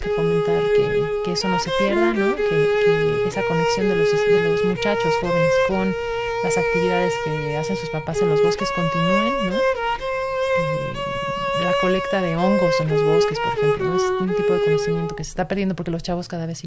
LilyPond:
\new Staff \with { instrumentName = "violin" } { \time 4/4 \tempo 4 = 126 gis'2. ais'8 c''8 | f'8 g'8 gis'2 ais'4 | gis'2 ais'4 c''4 | ais'1~ |
ais'4 gis'4 cis''2 | c''8 ais'8 c''2 cis''4~ | cis''2 c''4 gis'4 | ais'8 gis'8 fis'4 gis'2 | }